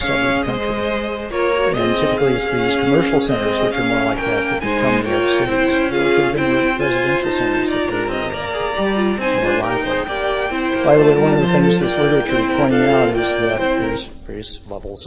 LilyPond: <<
  \new Staff \with { instrumentName = "violin" } { \time 4/4 \tempo 4 = 137 f''4 dis''2 cis''4 | dis''4 f''2~ f''8 dis''8~ | dis''8 f''4 g''4 gis''4 g''8~ | g''4. f''4 g''4 gis''8~ |
gis''8 a''4 ais''2~ ais''8~ | ais''4 gis''4 g''2~ | g''4 a''2 g''4~ | g''4 f''4 g''2 | }
  \new Staff \with { instrumentName = "violin" } { \time 4/4 cis''4 c''2 ais'4 | gis'1~ | gis'4. ais'4 c''4 cis''8~ | cis''8 c''4 gis'4 c''4.~ |
c''4. d''8 ais'8 dis''8 d''4~ | d''4 c''4 ais'8 c''8 d''4 | c''4. ais'8 c''8 a'8 d''4 | c''8 ais'8 a'4 d''4 c''8 ais'8 | }
  \new Staff \with { instrumentName = "viola" } { \time 4/4 gis'2. f'8 fis'8 | f'8 dis'8 cis'2~ cis'8 gis8~ | gis8 cis'2 dis'4 f'8~ | f'8 e'4 f'4 e'4 f'8~ |
f'2. ais'8 gis'8 | g'8 f'8 dis'8 f'8 g'8 gis'8 g'4 | e'4 f'2. | e'4 f'2 e'4 | }
  \new Staff \with { instrumentName = "cello" } { \time 4/4 cis'4 gis2 ais4 | c'4 cis'2~ cis'8 c'8~ | c'8 cis'4 ais4 gis4 ais8~ | ais8 c'8 cis'4. c'4 f'8~ |
f'8 dis'4. d'8 c'8 ais4 | g4 c'8 d'8 dis'4 ais4 | c'8 ais8 a8 g8 f4 ais4 | c'4 d'8 c'8 ais4 c'4 | }
>>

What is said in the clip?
suburb country. And typically it's these commercial centers, which are more like that, that become the edge cities. Well, it could have been re- residential centers if they were uh, more lively. By the way, one of the things this literature is pointing out is that there's various levels